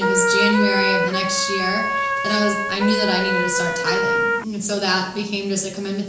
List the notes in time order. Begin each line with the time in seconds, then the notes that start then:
0.00 A#4
0.53 B4
1.11 C#5
2.79 B4
3.85 A#4